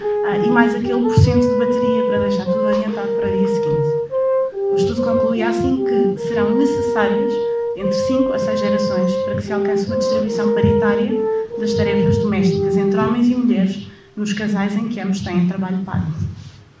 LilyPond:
\new Staff \with { instrumentName = "horn" } { \time 4/4 \tempo 4 = 146 gis'2 g'8 a'8 b'4~ | b'2 c''4 ais'4~ | ais'2 c''4 g'4 | c''4 f'4 g'4 ais'4~ |
ais'2. c''4~ | c''2. g'4 | c''4 ais'2 a'4 | ais'2 g'2 | }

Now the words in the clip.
uh, e mais aquele porcento de bateria para deixar tudo orientado para o dia seguinte. O estudo concluía assim que serão necessárias entre 5 a 6 gerações para que se alcance uma distribuição paritária das tarefas domésticas entre homens e mulheres nos casais em que ambos têm trabalho pago.